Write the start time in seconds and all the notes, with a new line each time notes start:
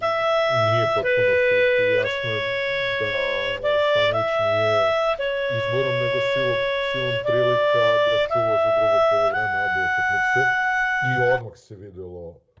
0.01 E5
1.03 B4
2.04 C#5
3.63 D5
4.12 E5
5.18 C#5
7.24 D5
8.29 E5
9.32 F#5